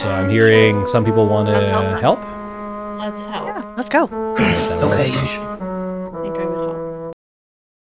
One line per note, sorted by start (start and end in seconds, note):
0.00 0.47 C#4
0.52 1.03 B3
1.03 2.02 A3
2.02 4.05 G#3
4.10 5.06 A3
5.06 5.57 G#3
5.58 6.09 F#3
6.12 7.13 E3